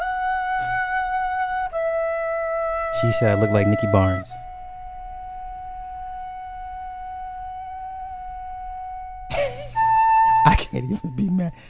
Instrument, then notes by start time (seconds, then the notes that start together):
flute
0.00 F#5
1.71 E5
4.21 F#5
9.75 A5